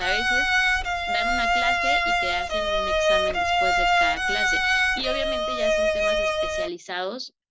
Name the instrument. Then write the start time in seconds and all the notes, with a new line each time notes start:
violin
0.00 F#5
0.84 F5
2.49 D#5
3.33 F5
4.16 F#5
5.03 D#5